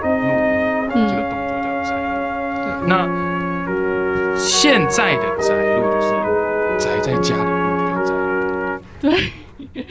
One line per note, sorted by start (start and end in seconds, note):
0.00 0.87 C4
0.00 0.86 D#4
0.00 3.67 G#4
0.00 0.88 D#5
0.87 2.80 C#4
0.87 4.51 C#4
0.87 2.81 F5
2.81 3.66 F3
2.81 3.66 C#5
3.66 5.38 F#3
3.66 4.52 F#4
3.66 4.50 A#4
4.50 4.94 F#4
4.50 6.24 A#4
4.50 5.36 C#5
4.94 5.37 E4
5.37 6.24 G3
5.37 7.10 D#4
5.37 5.80 D#5
5.81 6.23 C#5
6.23 6.67 G#3
6.23 7.95 G#4
6.23 7.08 B4
6.68 7.10 F#3
7.10 7.93 F3
7.10 8.81 C#4
7.10 7.95 C#5
7.93 8.79 F#3
7.93 8.82 F#4
7.93 8.81 A#4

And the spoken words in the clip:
录音。嗯这个动作叫宅录。对那现在的宅录就是宅在家里录就叫宅录了。对